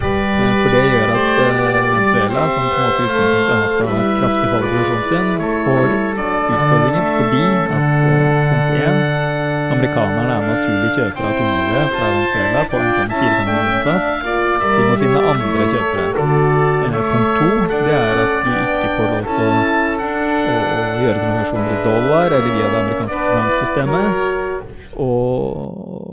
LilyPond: <<
  \new Staff \with { instrumentName = "oboe" } { \time 4/4 \tempo 4 = 78 d''2. e''4 | f''4 e''4 d''4 cis''4 | d''4 e''4 fis''2~ | fis''4. f''4 g''4 a''8~ |
a''8 g''8 a''8 g''8 f''4 e''4~ | e''4 d''4 e''4 fis''4 | g''4 a''4 fis''2 | e''2 d''4 cis''4 | }
  \new Staff \with { instrumentName = "oboe" } { \time 4/4 b'4. c''8 d''4 c''4~ | c''4 b'2 a'4~ | a'1~ | a'2~ a'8 c''4.~ |
c''8 d''8 e''4. d''4 cis''16 d''16 | cis''4 a'4 cis''4 d''4~ | d''4 a'2. | b'4 cis''4 b'4 ais'4 | }
  \new Staff \with { instrumentName = "horn" } { \time 4/4 g'1 | a'4 e'4 f'8 e'4. | d'4. cis'8 d'2~ | d'2~ d'8 e'4 f'8 |
d'8 f'8 e'8 d'16 cis'16 d'8 f'8 ais'8 g'8 | e'8 a'16 g'16 fis'4 a'2 | d'4 e'4 d'2~ | d'4 cis'4 d'8 e'8 fis'4 | }
  \new Staff \with { instrumentName = "double bass" } { \time 4/4 g4. a8 b8 g8 c'8 b8 | a4 g4 gis4 a8 g8 | fis8 d8 a4 d2~ | d4. d'4 c'4 f'8 |
e'8 d'8 cis'8 a8 d'8 ais8 g4 | a4 d4 a4 d'8 cis'8 | b4 cis'4 d'2 | gis4 ais4 b4 fis4 | }
>>